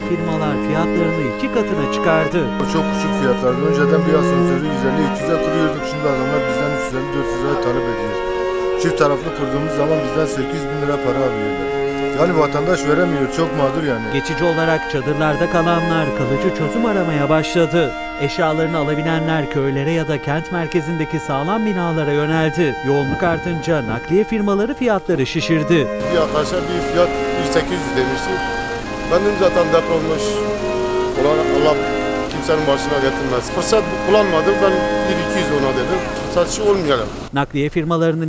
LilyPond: <<
  \new Staff \with { instrumentName = "violin" } { \time 4/4 \tempo 4 = 52 c''4. cis''8 dis''4 cis''4 | dis''4 f''4 cis''2 | dis''4 f''2. | g''4 gis''4 f''2~ |
f''4 g''2.~ | g''2 dis''4 f''4 | g''4 gis''4 dis''4 f''4 | g''4 gis''2. | }
  \new Staff \with { instrumentName = "violin" } { \time 4/4 gis'2 ais'4 gis'4 | ais'8 g'8 c''4 ais'2 | gis'1 | ais'4 c''2 ais'4~ |
ais'1~ | ais'2 c''4 gis'4 | ais'4 c''4. ais'8 gis'4 | ais'4 c''2. | }
  \new Staff \with { instrumentName = "viola" } { \time 4/4 dis'2. gis'8 f'8 | ais8 dis'8 c'4 f'4 fis'4 | dis'4 cis'2.~ | cis'4 dis'2. |
d'4 dis'2.~ | dis'2. cis'4~ | cis'4 dis'4 gis'8 fis'8 f'8 dis'8 | cis'4 dis'2. | }
  \new Staff \with { instrumentName = "cello" } { \time 4/4 gis,4 gis4 g4 f4 | g8 c'8 a4 ais2 | c'4 cis'4 cis4 cis'8 c'8 | ais4 gis2 ais4~ |
ais4 dis2.~ | dis2 gis4 cis'8 c'8 | ais4 gis2 cis'8 c'8 | ais4 gis2. | }
>>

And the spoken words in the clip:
firmalar fiyatlarını iki katına çıkardı. Çok küçük fiyatlardı. Önceden bir asansörü 150-200'e kuruyorduk. Şimdi adamlar bizden 350-400 liraya talep ediyor. Çift taraflı kurduğumuz zaman bizden 800 bin lira para alıyorlar. Yani vatandaş veremiyor. Çok mağdur yani. Geçici olarak çadırlarda kalanlar kalıcı çözüm aramaya başladı. Eşyalarını alabilenler köylere ya da kent merkezindeki sağlam binalara yöneldi. Yoğunluk artınca nakliye firmaları fiyatları şişirdi. Bir arkadaşa bir fiyat 1800 demişti. Ben dedim zaten deprem olmuş. Olan Allah kimsenin başına getirmez. Fırsat bu kullanmadım. Ben 1-200 ona dedim. Fırsatçı olmayalım. Nakliye firmalarının